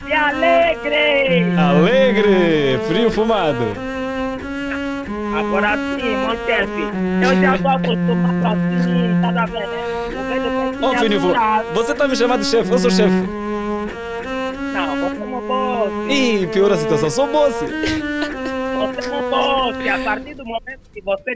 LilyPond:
\new Staff \with { instrumentName = "cello" } { \time 4/4 \tempo 4 = 95 cis'8 c'8 ais4 f4 g4 | a4 ais4 c'4 cis'4 | gis4 cis'8 c'8 ais8 gis8 fis4 | f2. ais4 |
c'4 cis'4 ais4 cis'4 | fis4 gis4 ais8 c'8 cis'4 | gis2 a4 ais4 | dis'8 d'8 c'4 b4 c'4 | }